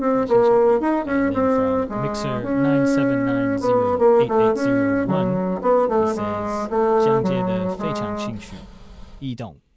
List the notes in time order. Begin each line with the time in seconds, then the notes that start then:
0.00 C4
0.27 A#3
0.80 D#4
1.05 C#4
1.33 C4
1.89 G#3
2.42 C#4
3.60 B3
3.98 A#3
4.28 A3
4.54 C#4
5.07 F#3
5.61 B3
5.88 A3
6.15 G#3
6.70 A3
7.22 F#3
7.78 G#3